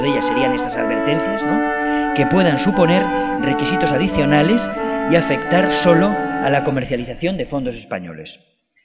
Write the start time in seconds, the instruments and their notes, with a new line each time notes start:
0.00 bassoon B3, clarinet D4, oboe B4, flute G#5
0.37 flute G5
0.56 flute F#5
0.69 bassoon C#4, clarinet E4, oboe A4, flute E5
1.37 clarinet D4, bassoon D4, flute F#5
2.06 bassoon C#4
2.71 bassoon B3, oboe B4, flute G5
3.37 bassoon A3, oboe F#4, flute F#5
4.06 bassoon G3, oboe B4, flute E5
4.74 bassoon A3, clarinet C#4, oboe A4
5.42 bassoon D3, clarinet D4, flute F#5
6.11 clarinet C#4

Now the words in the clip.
de ellas serían estas advertencias, ¿no? que puedan suponer requisitos adicionales y afectar solo a la comercialización de fondos españoles.